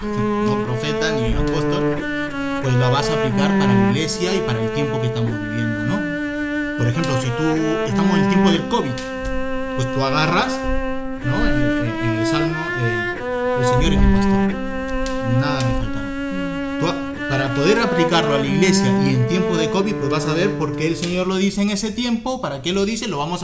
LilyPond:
\new Staff \with { instrumentName = "cello" } { \time 4/4 \tempo 4 = 91 gis4 a4 d4 d'8 cis'8 | b8 a8 g4 a2 | d'2~ d'8 c'8 ais8 a8 | g4 c'2.~ |
c'4 d'4 e'4 f'4 | b4 g4 c'2 | cis'2 d'8 cis'8 b8 a8 | g4 a4 d2 | }